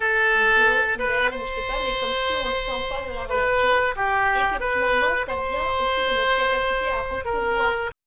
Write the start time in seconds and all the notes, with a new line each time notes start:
0.00 A4
0.98 B4
1.30 C5
3.29 B4
3.96 G4
4.60 B4
5.27 C5
7.25 A#4